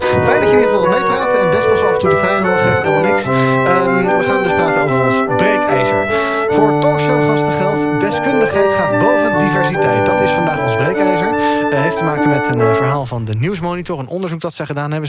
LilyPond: <<
  \new Staff \with { instrumentName = "trumpet" } { \time 4/4 \tempo 4 = 148 b'2 cis''4 d''4~ | d''4 e''4 fis''4 g''8 f''8 | e''4. f''8 g''4. f''8 | e''4 d''4 e''2 |
fis''1 | g''4 ais''4 a''2 | g''2. fis''4 | a''4. g''8 fis''4 e''4 | }
  \new Staff \with { instrumentName = "horn" } { \time 4/4 fis'4 gis'8 b'4 ais'8 b'4~ | b'2 c''4 b'4 | g'1~ | g'2 b'4 a'4~ |
a'1 | ais'8 c''8 d''2~ d''8 c''8 | b'2 a'2~ | a'1 | }
  \new Staff \with { instrumentName = "trombone" } { \time 4/4 dis'2 fis'2~ | fis'4 g'4 a'4 d'4 | c'2 d'8 c'8 d'4 | c'4 d'2 cis'4 |
d'1~ | d'4 g'2 fis'4 | d'2 e'4 d'4~ | d'4 e'4 d'4 cis'4 | }
  \new Staff \with { instrumentName = "tuba" } { \time 4/4 b8 ais8 gis4 fis4 b4 | a4 g4 fis4 g4 | c4 c'4 b2 | c'4 b4 g4 a4 |
d2. d'4 | ais8 a8 g4 d'4 d4 | g4 b4 cis'4 d'4~ | d'4 cis'4 d'4 a4 | }
>>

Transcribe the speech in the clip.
Fijn dat je in ieder geval wil meepraten. En best als we af en toe die trein horen, geeft helemaal niks. Um, we gaan dus praten over ons breekijzer. Voor talkshowgasten geldt, deskundigheid gaat boven diversiteit. Dat is vandaag ons breekijzer. Uh, heeft te maken met een uh, verhaal van de Nieuwsmonitor. Een onderzoek dat ze gedaan hebben.